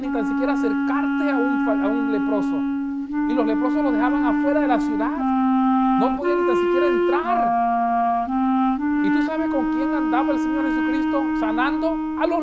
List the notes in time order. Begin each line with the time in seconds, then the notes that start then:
0.00 C#4
3.09 D4
5.16 C4
6.20 F4
7.23 A#3
8.27 C4
8.77 D4
9.31 D#4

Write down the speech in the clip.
ni tan siquiera acercarte a un, a un leproso. Y los leprosos los dejaban afuera de la ciudad. No podían ni tan siquiera entrar. ¿Y tú sabes con quién andaba el Señor Jesucristo sanando? A los